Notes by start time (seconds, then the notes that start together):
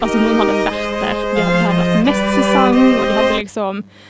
0.00 D#4 G4 A#4 D#5
0.67 G#3 G#4 C5
1.34 F3 F5
1.70 D#5
2.04 G3 G4 B4 D5
2.72 C4 C5 D#5